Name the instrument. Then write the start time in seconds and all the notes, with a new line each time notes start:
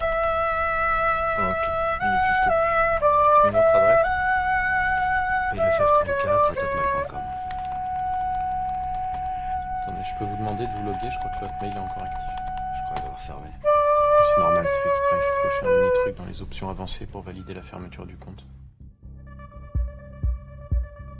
flute
0.00 E5
1.99 F#5
2.49 E5
3.00 D5
3.53 E5
4.03 F#5
5.57 E5
5.78 D5
6.06 C#5
6.26 D5
6.55 C#5
7.04 F#5
13.63 D5
14.62 C#5
15.63 B4